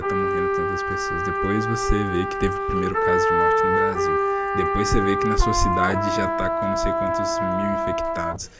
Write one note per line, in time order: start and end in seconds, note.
0.01 2.93 G4
2.93 3.92 A4
3.94 5.40 G4
5.40 5.89 F4
5.91 8.36 E4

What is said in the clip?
estão morrendo tantas pessoas, depois você vê que teve o primeiro caso de morte no Brasil. Depois você vê que na sua cidade já tá com não sei quantos mil infectados.